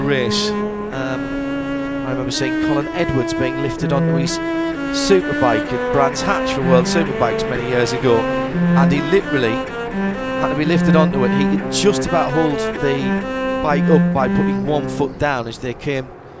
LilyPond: \new Staff \with { instrumentName = "cello" } { \time 4/4 \tempo 4 = 127 gis2 cis'2~ | cis'4 dis'4 e'2 | e4 e'4 cis'4 d'4 | b4 c'4 f8 g8 a4 |
ais4 c'4 f4 e'8 d'8 | c'8 ais8 g8 c'4 f4 g8~ | g8 c4 c'8 b8 a8 b8 g8 | c'4 f4 g4 c4 | }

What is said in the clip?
race. Um, I remember seeing Colin Edwards being lifted onto his superbike at Brands Hatch for World Superbikes many years ago, and he literally had to be lifted onto it. He could just about hold the bike up by putting one foot down as they came